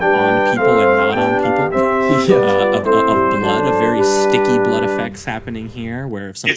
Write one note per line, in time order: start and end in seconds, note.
0.00 0.57 G3
0.00 0.56 D4
0.00 0.57 B4
0.00 0.56 G5
0.56 1.14 A3
0.56 1.13 C4
0.56 1.11 C5
0.56 1.12 F5
1.11 1.71 B3
1.11 1.71 D4
1.11 2.53 G4
1.11 1.40 G5
1.42 1.70 F5
1.71 2.26 C4
1.71 2.28 C4
1.71 2.27 E5
2.26 2.84 G3
2.26 2.83 B3
2.26 2.85 D5
2.58 2.81 F4
2.81 3.12 A3
2.81 3.41 C4
2.81 3.37 E4
2.81 3.98 C5
3.12 3.40 G3
3.40 3.95 F#3
3.40 5.11 D4
3.40 3.95 A4
3.95 5.08 G3
3.95 5.08 G4
3.95 5.11 B4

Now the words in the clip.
on people and not on people Yeah. uh, of, of of blood of very sticky blood effects happening here where if something